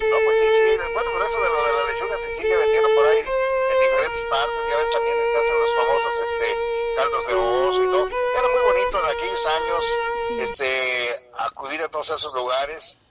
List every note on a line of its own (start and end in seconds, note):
0.00 0.77 A4
0.77 2.40 A#4
2.42 3.23 A4
3.25 4.05 C5
4.05 7.29 A#4
7.29 8.10 F#4
8.10 8.92 B4
8.92 10.54 A#4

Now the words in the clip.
No, pues sí, sí. Bueno, por eso de lo de la lechuga se sigue vendiendo por ahí en diferentes partes, ya ves también estás en los famosos este caldos de oso y todo. Era muy bonito en aquellos años este acudir a todos esos lugares.